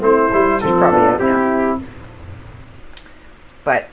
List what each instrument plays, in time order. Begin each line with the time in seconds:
0.00 tuba A3, trombone C4, horn E4, trumpet C5
0.32 tuba G3, trombone E4
0.61 tuba F3, trombone C4, horn F4, trumpet A4
0.89 tuba B3, trombone D4
1.19 tuba C4, trombone E4, horn E4, trumpet G4